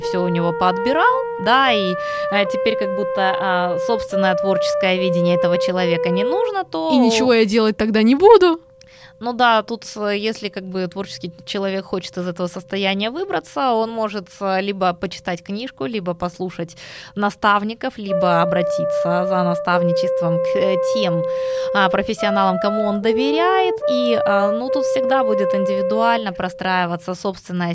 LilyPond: \new Staff \with { instrumentName = "horn" } { \time 4/4 \tempo 4 = 73 ais'2 d''4 c''4~ | c''4 d''4 c''4 b'4 | c''1~ | c''1~ |
c''1~ | c''2 d''2 | c''2. e''4 | a'4 d''4 c''2 | }